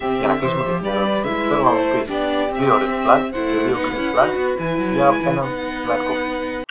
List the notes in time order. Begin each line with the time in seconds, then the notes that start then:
0.00 C3 C4 G4 E5
0.22 D3
0.41 E3 G4 C5
0.66 F3
0.82 G3 B4 D5
1.23 G#3 E4 E5
1.63 A3 A4 C5
2.05 B3 D4 G4 D5
2.48 C4
2.54 E5
3.31 A3 E4 C5 F#5
3.72 B3 D#4 B4
3.95 C#4 E4
4.15 D#4 F#4
4.35 B3
4.58 E3 E4 G#5
4.78 F#3
4.98 G#3
5.22 E3
5.41 B3 D#4 F#5